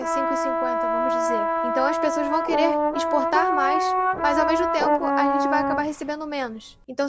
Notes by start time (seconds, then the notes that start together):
0.00 E4
2.51 D4
2.93 E4
3.33 F#4
4.17 E4
4.84 D4
5.00 C#4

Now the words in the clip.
é 5,50, vamos dizer. Então as pessoas vão querer exportar mais, mas ao mesmo tempo a gente vai acabar recebendo menos. Então